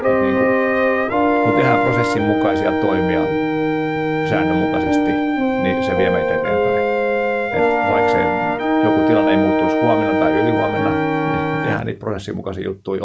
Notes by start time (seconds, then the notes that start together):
0.00 C4 G4 C5 D#5
1.09 D4 F4 A#4 F5
2.17 D#4 G5
3.26 D#3
4.30 D#4
4.85 D4
5.36 C4 C5
5.94 A#3
6.44 G#3 F5
7.50 A#3 D4 A#4
8.58 D#4 G5
10.73 D#3 C#4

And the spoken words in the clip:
Että niin kuin, kun tehdään prosessin mukaisia toimia säännönmukaisesti, niin se vie meitä eteenpäin. Et vaikka se joku tilanne ei muuttuisi huomenna tai ylihuomenna, niin sitten me tehdään niitä prosessin mukaisia juttuja,